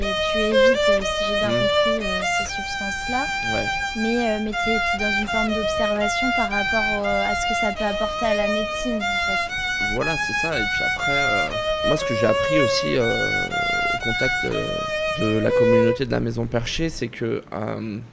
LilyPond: \new Staff \with { instrumentName = "violin" } { \time 4/4 \tempo 4 = 120 dis''4 c''8 d''8 dis''4 d''4 | dis''8 f''8 g''2.~ | g''4 f''4 g''8 f''8 dis''4 | f''4 g''4 f''4. dis''8~ |
dis''2 f''4 fis''4 | gis''4 fis''4 f''4 dis''4 | cis''2 fis''4 f''4 | fis''4 dis''2 b'4 | }